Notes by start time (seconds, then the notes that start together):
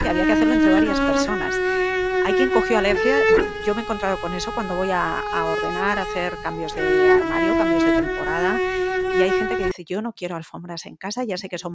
0.02 D#4
0.86 C#4
1.26 F#4
2.95 A4
3.40 G#4
6.78 F#4
7.18 E4
8.02 F#4